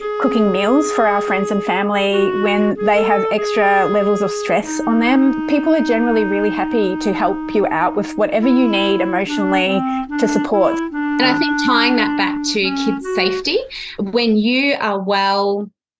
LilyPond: \new Staff \with { instrumentName = "clarinet" } { \time 4/4 \tempo 4 = 143 gis'1~ | gis'4 fis'4. gis'8 a'4 | gis'2. dis'4~ | dis'1~ |
dis'1 | e'2 d'4 c'4 | d'4 e'4 d'2~ | d'2 cis'4 fis'4 | }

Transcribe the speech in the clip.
cooking meals for our friends and family when they have extra levels of stress on them. People are generally really happy to help you out with whatever you need emotionally to support. And I think tying that back to kids' safety, when you are well